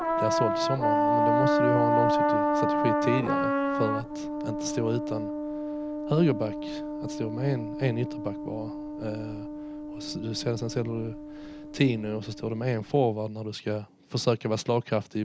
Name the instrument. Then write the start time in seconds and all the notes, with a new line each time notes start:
trombone
0.00 E4
0.79 D4
3.25 C#4
4.03 D4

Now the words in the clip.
blir såld till sommaren, men då måste du ha en långsiktig strategi tidigare för att inte stå utan högerback, att stå med en, en ytterback bara. Eh, och sen, sen säljer du Tino och så står du med en forward när du ska försöka vara slagkraftig i